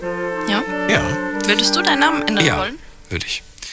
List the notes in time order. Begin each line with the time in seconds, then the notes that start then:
0.00 F3 F4 A4 C5
0.31 D#4
0.65 F#3 D4 D5
1.01 C5
1.31 G3 A#4
1.62 G4
1.97 D3 A4
2.32 F#4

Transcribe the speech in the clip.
Ja. Ja. Würdest du deinen Namen ändern Ja, wollen? würde ich.